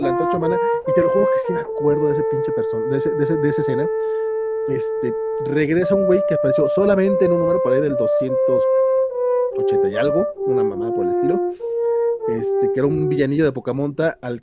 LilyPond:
\new Staff \with { instrumentName = "horn" } { \time 4/4 \tempo 4 = 145 f'4 ais'4 c''4. ais'8 | a'1~ | a'1~ | a'2 d''2~ |
d''4 c''2 d''4 | c''2 b'4 g'4 | d''4 g'4 f'2 | ais'4. a'8 g'4 fis'4 | }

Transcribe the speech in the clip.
la antorcha humana, y te lo juro que sí me acuerdo de ese pinche persona, de, de, de esa escena, este, regresa un güey que apareció solamente en un número por ahí del 280 y algo, una mamada por el estilo, este, que era un villanillo de Pocamonta al